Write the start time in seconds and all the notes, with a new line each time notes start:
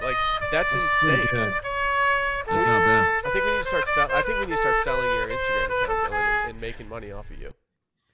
0.00 D#5
0.40 D5
1.63 C#5
2.46 A4
3.23 B4
3.65 C5
3.86 D5
4.08 C5
4.24 B4
4.49 A4
4.86 B4
5.29 C5
5.69 B4
5.87 A4
6.11 G#4